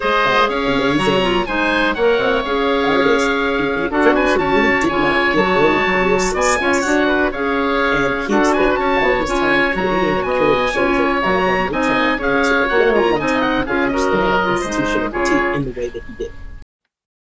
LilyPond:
<<
  \new Staff \with { instrumentName = "oboe" } { \time 4/4 \tempo 4 = 123 dis''4 f''4 ais''4 gis''4 | fis''4 f''2. | fis''8 gis''8 a''4 gis''4 a''4~ | a''4 gis''4 fis''4 f''4~ |
f''4 fis''8 gis''8 a''4 gis''4 | ais''4 gis''2 ais''4 | gis''4 f''4 fis''8 ais''8 gis''8 fis''8 | f''8 dis''2~ dis''8 cis''4 | }
  \new Staff \with { instrumentName = "oboe" } { \time 4/4 c''4 cis''2 c''4 | cis''1 | a'8 b'8 cis''2.~ | cis''4 d''8 cis''4 b'8 cis''4~ |
cis''4 a'8 b'8 cis''2~ | cis''4 dis''4 cis''2 | dis''4 cis''2 dis''4 | gis'8 ais'4. c''4 gis'4 | }
  \new Staff \with { instrumentName = "clarinet" } { \time 4/4 gis'2 fis'8 f'8 dis'4 | ais'4 gis'2. | fis'2 f'4 fis'4~ | fis'4. f'8 fis'4 gis'4~ |
gis'4 fis'2 f'4 | fis'2 f'4 fis'4 | dis'4 gis'4 fis'8 f'8 dis'4 | f'8 fis'4 f'8 dis'4 f'4 | }
  \new Staff \with { instrumentName = "bassoon" } { \time 4/4 gis4 cis'4 fis4 gis4 | ais8 c'8 cis'2. | d'4 cis'4 cis4 fis8 gis8 | fis4 b8 cis'8 d'4 cis'4~ |
cis'4 d'4 cis'8 b8 cis'4 | fis4 b4 cis'4 fis4 | c'4 cis'4 ais4 c'4 | cis'4 fis4 gis4 cis4 | }
>>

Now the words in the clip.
uh, amazing um, artist he, fred wilson really did not get early career success. And he spent all of his time creating and curating shows at uh, above midtown and it took a long long time for people to understand institutional critique in the way that he did it